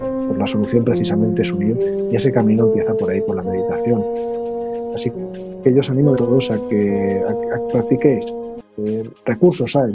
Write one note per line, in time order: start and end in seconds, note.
0.00 0.85 C4
0.88 1.73 F3
1.73 2.56 G3
2.56 3.41 A3
3.44 5.13 A#3
5.13 5.98 F#3
6.02 6.87 B3
6.88 8.59 A#3